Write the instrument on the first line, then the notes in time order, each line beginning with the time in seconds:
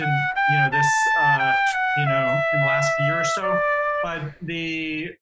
trumpet
0.00 F#5
0.35 G5
0.71 A5
1.39 G5
1.73 F#5
2.05 E5
3.41 D5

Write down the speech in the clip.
in you know this uh, you know in the last year or so. But the